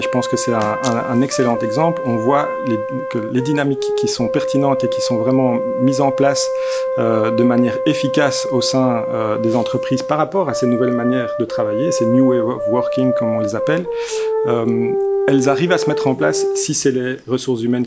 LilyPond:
\new Staff \with { instrumentName = "horn" } { \time 4/4 \tempo 4 = 115 c''2~ c''8 d''8 c''4~ | c''2~ c''8 ais'8 gis'4 | c''1~ | c''1~ |
c''1 | d''2 c''2 | d''2 c''8 ais'8 a'4 | g'2 a'4 g'4 | }